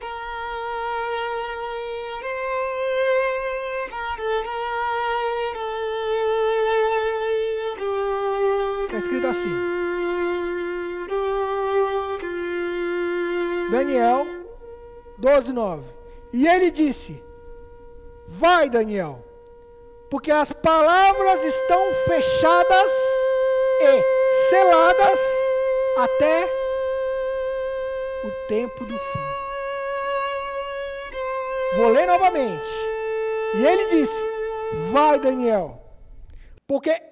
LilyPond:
\new Staff \with { instrumentName = "violin" } { \time 4/4 \tempo 4 = 54 ais'2 c''4. ais'16 a'16 | ais'4 a'2 g'4 | f'2 g'4 f'4~ | f'4 ais'2.~ |
ais'2. c''4~ | c''1~ | c''2 cis''2 | c''4 a'2. | }